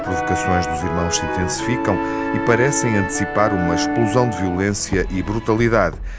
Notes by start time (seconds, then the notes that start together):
0.00 D#4 F#4 F#5
0.06 B4
0.78 E4 G#4 B4 G#5
1.15 D#4
1.23 F#4
1.54 C#4 E4 A4 A5
3.06 D4 F#5
3.13 D4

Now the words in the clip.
provocações dos irmãos se intensificam e parecem antecipar uma explosão de violência e brutalidade.